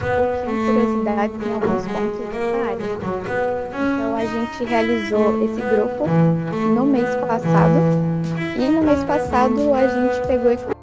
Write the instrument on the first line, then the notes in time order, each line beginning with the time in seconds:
double bass
0.00 B3
0.46 A3
1.40 G#3
1.65 F#3
1.86 G#3
2.32 A#3
2.78 G#3
3.02 F#3
3.27 B3
3.72 C#4
4.17 D#4
4.66 E4
5.13 A3
5.58 B3
6.05 E3
6.51 A3
6.96 B3
7.43 E3
8.36 E4
8.58 D#4
8.85 C#4
9.07 B3
9.30 A3
9.76 B3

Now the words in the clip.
ou tinham curiosidades em alguns pontos dessa área. Então a gente realizou esse grupo no mês passado. E no mês passado a gente pegou